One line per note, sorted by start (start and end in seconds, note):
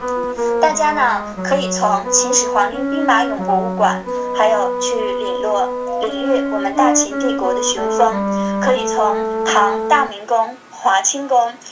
0.00 0.34 B3
0.36 0.68 A#3
0.68 1.35 G#3
1.35 2.02 F#3
2.02 2.70 B3
2.72 3.38 C#4
3.38 4.03 F#3
4.03 6.06 B3
6.06 6.73 C#4
6.74 7.07 D4
7.09 7.40 C#4
7.40 7.74 B3
7.75 8.09 A3
8.10 8.73 G3
8.73 10.08 A3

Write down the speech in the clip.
大家呢可以从秦始皇陵兵马俑博物馆，还有去领略领略我们大秦帝国的雄风。可以从唐大明宫、华清宫、